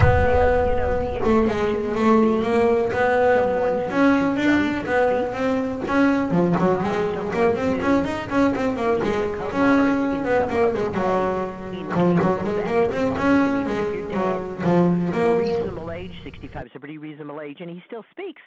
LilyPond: \new Staff \with { instrumentName = "double bass" } { \time 4/4 \tempo 4 = 123 b2~ b8 a8 gis4 | a4 ais4 b2 | cis'4 d'4 b4 c'4 | cis'4 f8 fis8 gis4 ais8 c'8 |
cis'8 dis'8 cis'8 c'8 ais8 gis4 cis'8~ | cis'4 b8 ais8 gis8 fis4.~ | fis8 f8 fis8 gis8 ais8 c'8 cis'4 | gis4 fis4 f4 ais4 | }